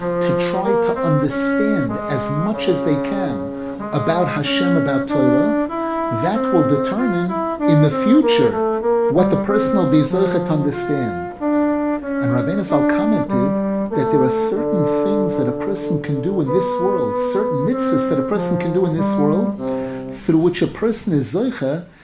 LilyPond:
\new Staff \with { instrumentName = "bassoon" } { \time 4/4 \tempo 4 = 95 f4 ais8 c'8 cis'4 gis4 | cis2 gis4 cis'4 | d'4 e'4 c'4 f'8 e'8 | d'8 c'8 ais8 a8 ais8 g8 c'4 |
f4 f'4 d'4 cis'4 | d'4 g4 a4 d4~ | d2 b2 | c'4 f4 g4 c4 | }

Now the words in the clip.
to try to understand as much as they can about Hashem, about Torah, that will determine in the future what the person will be to understand. And Rabbeinu Zal commented that there are certain things that a person can do in this world, certain mitzvahs that a person can do in this world, through which a person is zoicha